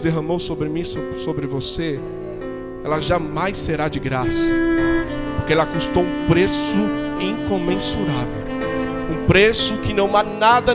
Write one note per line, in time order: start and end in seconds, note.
0.00 4.22 F#4
4.22 5.06 E4
5.07 8.45 D4
8.47 9.31 C4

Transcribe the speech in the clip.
derramou sobre mim, sobre você, ela jamais será de graça, porque ela custou um preço incomensurável. Um preço que não há nada